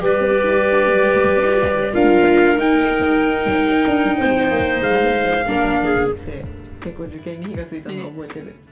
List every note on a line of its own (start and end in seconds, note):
0.00 1.93 G3
0.00 1.91 G4
0.00 1.93 B4
0.00 1.94 D5
1.93 2.57 D4
1.93 2.56 F4
1.93 4.16 A#4
1.93 2.58 F5
2.57 3.85 D#4
2.57 5.44 D#4
2.57 4.82 G5
3.87 4.18 D4
4.17 4.50 C4
4.17 5.45 C5
4.50 4.80 A#3
4.80 5.44 G#3
4.80 6.10 F5
5.46 6.09 A#3
5.46 6.10 D4
5.46 5.78 A#4
5.82 6.14 G#4